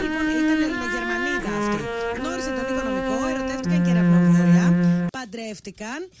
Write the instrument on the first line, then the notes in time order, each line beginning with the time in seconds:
cello
0.00 D#4
0.69 F4
1.43 G#3
1.79 A#3
2.18 C4
3.64 F3